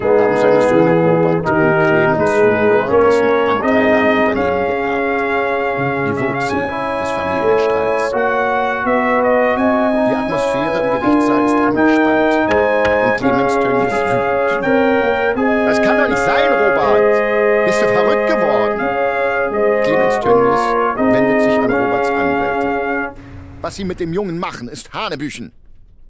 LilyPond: <<
  \new Staff \with { instrumentName = "trumpet" } { \time 4/4 \tempo 4 = 83 gis'2 ais'4 b'4 | cis''4 dis''4 f''2~ | f''8 e''16 f''16 gis''2~ gis''16 fis''8.~ | fis''16 e''8 dis''8 gis''2~ gis''8.~ |
gis''16 g''4 gis''4 f''4.~ f''16~ | f''16 g''4 gis''4 f''4 dis''8.~ | dis''2 f''4 dis''4 | cis''4 dis''4 f''2 | }
  \new Staff \with { instrumentName = "horn" } { \time 4/4 dis'4 gis'4 g'4 gis'4 | ais'4 gis'2.~ | gis'4~ gis'16 cis''2~ cis''8.~ | cis''16 b'4 dis''4 cis''8 b'8 ais'8.~ |
ais'4~ ais'16 c''4 gis'4 cis''8.~ | cis''4~ cis''16 dis''4 cis''4 c''8.~ | c''2 cis''4 c''4 | ais'4 gis'2. | }
  \new Staff \with { instrumentName = "trombone" } { \time 4/4 b2 dis'2 | cis'4 dis'4 cis'2~ | cis'4~ cis'16 e'2 fis'8.~ | fis'4.~ fis'16 dis'8 e'4 f'8.~ |
f'16 dis'2 cis'4 gis'8.~ | gis'16 ais'4 gis'2~ gis'8.~ | gis'2.~ gis'8 fis'8 | f'4 dis'4 cis'2 | }
  \new Staff \with { instrumentName = "tuba" } { \time 4/4 gis4 e4 dis4 gis4 | ais4 c'4 cis'2 | cis4 cis'4~ cis'16 a4 ais8.~ | ais16 b4 c'4 cis'4 d'8.~ |
d'16 dis'4 gis4 cis'4.~ cis'16~ | cis'16 c'8 ais8 c'4 cis'4 gis8.~ | gis2 cis'4 gis4 | ais4 c'4 cis'2 | }
>>